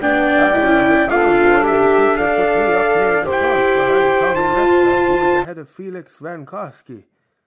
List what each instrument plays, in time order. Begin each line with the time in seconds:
0.00 double bass B3, viola D4, saxophone D5, trumpet G5
0.53 double bass C#4, viola E4
1.08 double bass D4, viola F4, saxophone A4, trumpet F5
1.62 viola G4, trumpet E5
2.14 viola A4, saxophone D5, trumpet F5
3.24 double bass E4, viola G4, saxophone C5
3.31 trumpet G5
4.35 viola F4, double bass F4, trumpet A5